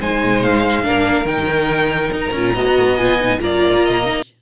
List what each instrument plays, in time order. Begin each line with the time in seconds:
0.00 cello G#3, viola D#4, violin C5 G#5
0.42 violin F5
0.83 cello A#3, viola D4, violin A#4
1.24 cello D#3, viola D#4, violin G5
2.12 cello D#4, violin A#5
2.32 cello C#4, viola F4
2.53 cello B3, viola F#4, violin D#5
2.97 viola F4, violin G#5
3.19 viola D#4
3.39 cello A#3, viola F4, violin D5 A#5
3.84 violin D#5
4.04 viola D#4